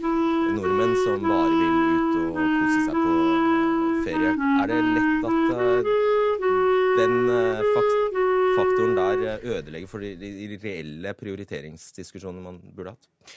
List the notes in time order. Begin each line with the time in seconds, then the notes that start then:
0.00 E4
0.60 F#4
1.20 E4
2.32 D#4
2.90 E4
4.09 D#4
4.36 C#4
4.67 D#4
5.24 E4
5.55 F#4
5.81 G#4
6.38 F#4
7.56 G#4
8.11 F#4